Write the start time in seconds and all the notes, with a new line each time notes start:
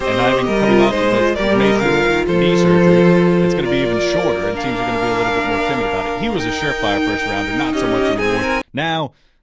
0.00 C4 G4 C5 D#5
0.46 G3 A#4
0.67 F4
0.89 G#3 D#4 C5
1.16 F4
1.35 G3 G4 A#4 D5
1.59 D#5
1.79 D3 F4 F5
2.07 D#3
2.27 F3 A4 C5
3.61 A#3 A#4 D5
4.53 D4 F5
6.36 D#4 G5
7.72 C#4 G4 D#5
8.17 C4 G#4 G#5
8.42 A#4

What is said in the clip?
And having coming off of a major knee surgery, it's going to be even shorter, and teams are going to be a little bit more timid about it. He was a surefire first rounder, not so much anymore. Now,